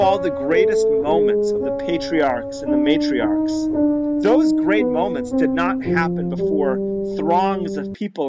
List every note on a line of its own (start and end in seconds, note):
0.00 0.52 C#4
0.52 1.05 A3
1.07 1.60 G#3
1.60 2.65 C#4
2.65 3.19 D4
3.19 3.72 D#4
3.74 4.25 D4
4.25 4.78 D#4
4.78 5.31 B3
5.31 5.84 C4
5.85 6.37 F3
6.37 7.94 G3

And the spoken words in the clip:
all the greatest moments of the patriarchs and the matriarchs. Those great moments did not happen before throngs of people